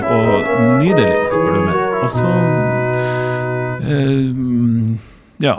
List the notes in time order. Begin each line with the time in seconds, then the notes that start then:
0.00 C#4 E4 G#4 E5
0.23 B3 D#4
0.42 A#3 C#4 C#5
0.85 G#3 D#4 B4 D#5
1.29 E3 G#4 C#5
1.70 F#3 F#4 A#4
1.92 E4
2.12 B2 D#4 F#4 B4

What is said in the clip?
Og nydelig, spør du meg. Og så eh, Ja,